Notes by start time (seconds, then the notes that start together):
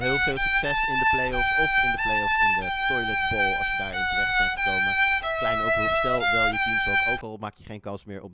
0.00 F#5
0.36 G5
0.64 A5
1.32 G5
1.97 A5
2.61 G5
3.92 F#5
4.56 G5
5.22 E5
6.20 F5
6.52 G5